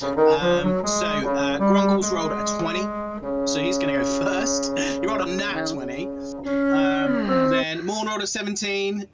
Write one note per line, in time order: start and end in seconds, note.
0.01 0.16 C#3
0.16 0.36 D#3
0.40 0.61 F3
0.62 0.82 F#3
0.82 1.22 G#3
1.23 1.58 C#3
1.58 1.99 G3
2.00 3.21 G#3
3.21 6.43 C#3
6.44 7.24 C#4
7.27 7.63 C4